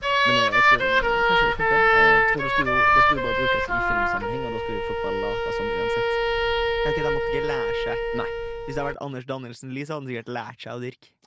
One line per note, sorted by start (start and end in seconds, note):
0.01 0.51 C#5
0.51 0.78 D5
0.79 1.02 C5
1.02 1.55 A#4
1.58 2.37 A4
2.38 2.65 C#5
2.65 3.16 D5
3.16 3.67 C5
3.67 4.20 F4
4.21 8.94 A#4